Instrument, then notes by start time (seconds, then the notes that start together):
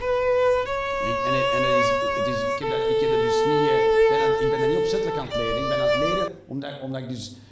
violin
0.00 B4
0.65 C#5
2.60 A4
5.30 D5